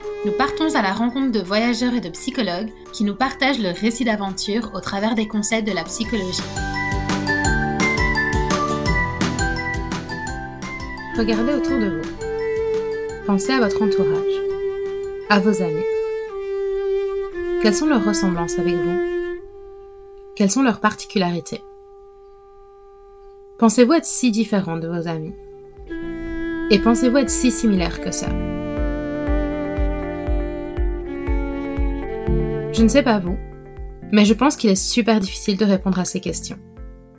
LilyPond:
\new Staff \with { instrumentName = "viola" } { \time 4/4 \tempo 4 = 58 gis'4 fis'2.~ | fis'1~ | fis'2~ fis'8. e'4 a'16~ | a'8. g'2 a'4 g'16~ |
g'8. f'8 e'8 f'4 g'4~ g'16~ | g'1~ | g'4 e'2 d'4~ | d'2 cis'4 a4 | }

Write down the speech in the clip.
nous partons à la rencontre de voyageurs et de psychologues qui nous partagent leur récit d'aventure au travers des concepts de la psychologie. Regardez autour de vous. Pensez à votre entourage, à vos amis. Quelles sont leurs ressemblances avec vous? Quelles sont leurs particularités? Pensez-vous être si différent de vos amis? Et pensez-vous être si similaire que ça? Je ne sais pas vous, mais je pense qu'il est super difficile de répondre à ces questions.